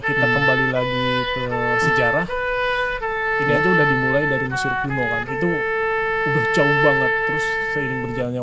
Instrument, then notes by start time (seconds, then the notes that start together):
oboe
0.02 A4
0.74 B4
1.50 A4
2.28 B4
3.00 A4
4.50 F#4
4.88 G#4
5.27 A4